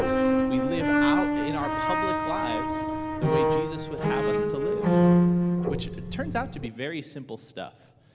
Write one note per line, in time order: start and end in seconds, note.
0.00 0.80 C4
0.80 1.60 D4
1.60 3.22 D#4
3.22 4.03 D#3
4.03 4.84 G#3
4.84 5.65 F3